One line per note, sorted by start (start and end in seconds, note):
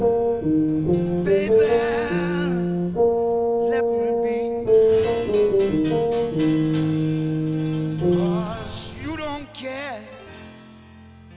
0.00 0.41 A#3
0.41 0.83 D#3
0.86 1.25 F3
1.25 1.46 G3
1.47 1.67 A3
1.67 2.09 A#3
2.09 2.94 F3
2.96 4.65 A#3
4.65 5.05 A3
5.05 5.26 A#3
5.27 5.48 G#3
5.50 5.69 G3
5.69 5.90 D#3
5.90 6.31 A#3
6.31 8.00 D#3
8.01 8.44 F3